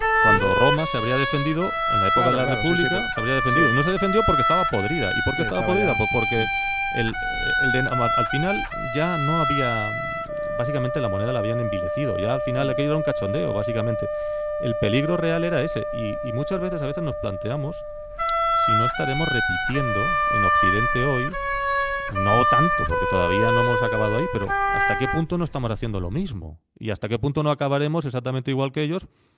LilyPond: \new Staff \with { instrumentName = "oboe" } { \time 4/4 \tempo 4 = 76 a'8 b'8 cis''4 e''4 fis''4 | d''4 e''4 fis''4 g''4~ | g''4 fis''4 e''8 fis''16 g''16 e''4~ | e''4 d''2.~ |
d''1~ | d''2. e''4 | fis''4 d''2 cis''4 | d''4 b'2 g'4 | }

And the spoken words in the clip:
Cuando Roma se habría defendido, en la época de la República, se habría defendido. Y no se defendió porque estaba podrida. ¿Y por qué estaba podrida? Pues porque el, el al final ya no había, básicamente la moneda la habían envilecido, ya al final aquello era un cachondeo, básicamente. El peligro real era ese. Y, y muchas veces a veces nos planteamos si no estaremos repitiendo en Occidente hoy, no tanto, porque todavía no hemos acabado ahí, pero hasta qué punto no estamos haciendo lo mismo y hasta qué punto no acabaremos exactamente igual que ellos,